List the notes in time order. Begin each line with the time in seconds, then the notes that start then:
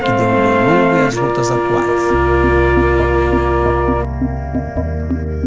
0.00 A3 C4 C5 F5
1.12 A#3 F4 A#4 D5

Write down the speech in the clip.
que derrubou Lugo e as lutas atuais.